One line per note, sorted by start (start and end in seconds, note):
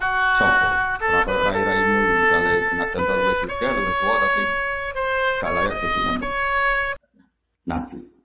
0.00 0.99 F#4
1.00 1.25 A4
1.27 1.52 B4
1.52 2.97 A4
2.97 3.46 B4
3.48 4.95 C#5
4.95 5.44 C5
5.44 5.69 C#5
5.69 6.18 D#5
6.21 6.95 C#5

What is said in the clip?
sopo. Orang kaya rai-raimu, misalnya senak jantung luwe suka, luwe tua, tapi gak layak jadi nama. Nabi.